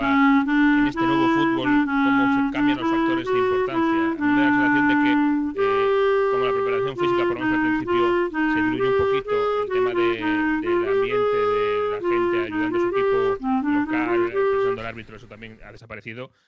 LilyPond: \new Staff \with { instrumentName = "clarinet" } { \time 4/4 \tempo 4 = 130 cis'4 d'4 e'4. d'8 | cis'4. d'8 e'4 fis'4 | e'4 d'2. | g'2. f'4 |
dis'4 f'4 dis'4 g'4 | gis'4 fis'8 f'8 dis'4 f'8 g'8 | gis'2 f'4 dis'8 f'8 | g'4 c'8 d'8 dis'8 f'8 g'4 | }